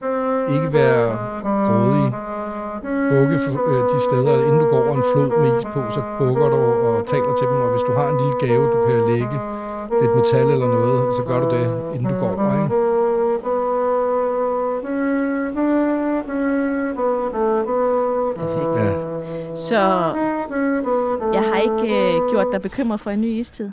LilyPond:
\new Staff \with { instrumentName = "bassoon" } { \time 4/4 \tempo 4 = 85 c'4 ais8 gis8 g4 gis4 | cis'4 b4 ais4 b8 ais8 | gis4 ais4 b2 | ais4 gis4 ais4 b4 |
e4 fis8 g8 ais4 b4~ | b4 cis'4 d'4 cis'4 | b8 a8 b4 e2 | e'8 dis'8 cis'8 b8 a4 b4 | }